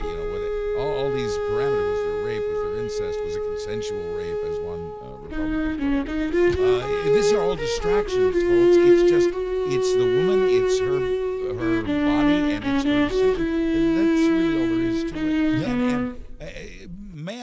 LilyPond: \new Staff \with { instrumentName = "viola" } { \time 4/4 \tempo 4 = 119 gis'1~ | gis'1~ | gis'2~ gis'8 dis'4 cis'8 | dis'8 f'8 fis'8 gis'4. ais'8 gis'8 |
fis'8 f'2 fis'4.~ | fis'2. e'8 d'8~ | d'4 cis'8 d'8 fis'8 e'4.~ | e'2 dis'4 b4 | }